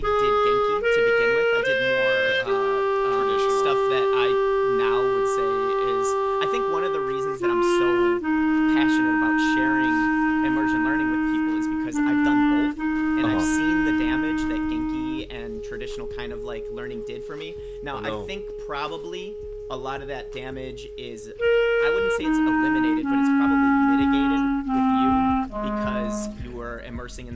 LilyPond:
\new Staff \with { instrumentName = "clarinet" } { \time 4/4 \tempo 4 = 73 gis'4 ais'4 c''4 g'4~ | g'1~ | g'4 f'4 dis'2~ | dis'2~ dis'8 d'4 dis'8~ |
dis'2~ dis'8 gis'4.~ | gis'1~ | gis'2 ais'4 dis'4 | cis'2 c'4 gis4 | }